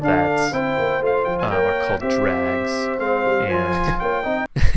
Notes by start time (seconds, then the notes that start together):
0.00 D4 A4 F5
0.51 C4 E4 C5 G5
0.79 A#3
1.01 A3 F4 F5
1.24 F3 G5
1.39 G#5
1.50 A#3 A#4 C#5 G5
2.00 C4 G4 C5 E5
2.98 G#3 C4 F5
3.25 G3
3.48 F3 F4 G#5
3.99 A#3 C#5 G5
4.23 C4 D#4 D#5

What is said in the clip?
that um, are called Draags, and